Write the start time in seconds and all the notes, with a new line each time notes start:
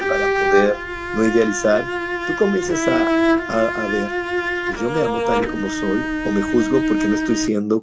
0.00 G4
0.65 F4
2.70 E4
3.38 F4
4.75 A#3
5.45 D#4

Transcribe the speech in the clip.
para poder no idealizar, tú comiences a, a, ver, y yo me amo tal y como soy, o me juzgo porque no estoy siendo